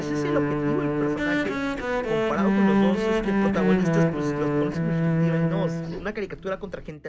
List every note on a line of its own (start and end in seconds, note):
0.00 1.18 D3
1.18 1.47 D4
1.48 1.77 C#4
1.80 2.04 B3
2.04 2.33 A3
2.35 2.94 G3
2.94 3.24 A3
3.24 3.54 G3
3.56 3.83 F#3
3.83 4.12 E3
4.12 4.71 D3
4.74 5.92 E3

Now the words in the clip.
ese sea el objetivo del personaje, comparado con los dos este, protagonistas, pues los pones en perspectiva y no, es una caricatura contra gente